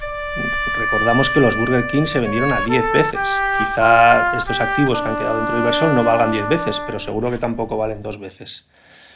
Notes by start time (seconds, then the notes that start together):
0.00 D5
2.24 C#5
2.68 A4
3.13 G4
3.78 F4
4.45 G4
4.91 D4